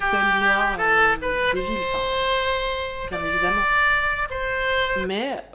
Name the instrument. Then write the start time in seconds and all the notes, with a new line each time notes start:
oboe
0.00 G4
0.77 A4
1.21 B4
1.55 C5
3.11 D5
4.30 C5